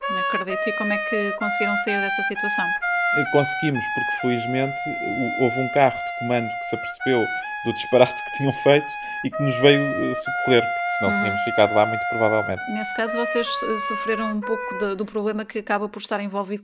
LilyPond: \new Staff \with { instrumentName = "trumpet" } { \time 4/4 \tempo 4 = 129 cis''4 dis''2 f''4 | g''4 gis''4 f''4 fis''4 | gis''4 f''2.~ | f''2. fis''4 |
gis''1 | dis''2 f''2~ | f''2. fis''4 | dis''4 cis''2 b'4 | }